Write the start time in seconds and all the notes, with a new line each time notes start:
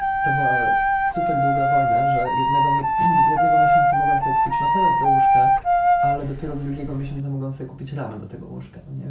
0.00 G5
1.13 F5
2.24 A#5
2.82 A5
3.36 F5
3.92 G5
4.20 A5
4.49 A#5
5.04 G5
5.64 F5